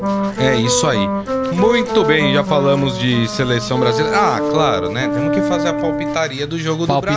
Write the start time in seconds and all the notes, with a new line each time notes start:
0.00 G3
0.35 A3
0.62 B3
0.92 G3
1.26 C4
1.54 B3
1.86 A3
2.17 G3
2.45 F#3
3.11 G#3
3.71 A3
4.32 D3
4.98 D4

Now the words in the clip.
É isso aí. Muito bem, já falamos de seleção brasileira. Ah, claro, né? Temos que fazer a palpitaria do jogo palpitaria?